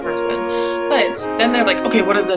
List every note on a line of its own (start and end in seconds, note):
0.00 1.15 A#3
0.00 1.17 F4
0.00 1.16 A#4
0.00 1.17 C#5
1.16 2.30 C4
1.16 2.30 D#4
1.16 1.74 G#4
1.16 2.30 D#5
1.77 2.30 F#4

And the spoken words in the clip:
person. But then they're like, okay, what are the